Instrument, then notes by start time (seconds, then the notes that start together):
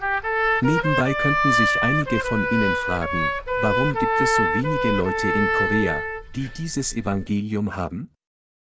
oboe
0.00 G4
0.23 A4
0.63 A#4
0.83 C5
1.04 D5
2.05 C5
2.24 B4
3.00 C#5
3.46 B4
3.94 A4
4.63 B4
5.04 A4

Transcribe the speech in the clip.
Nebenbei könnten sich einige von Ihnen fragen, warum gibt es so wenige Leute in Korea, die dieses Evangelium haben?